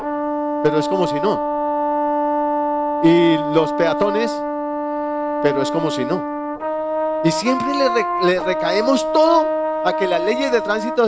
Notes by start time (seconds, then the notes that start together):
0.00 D4
6.60 D#4
7.44 F4
8.39 D#4